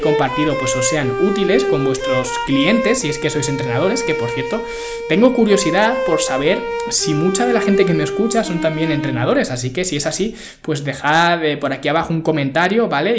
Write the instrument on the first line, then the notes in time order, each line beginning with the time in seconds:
violin
0.00 A4
0.26 B4
0.49 C5
1.01 G4
1.99 C5
2.24 A#4
2.50 C5
3.00 A#4
5.46 C5
6.44 A#4
6.98 G4
8.43 D#4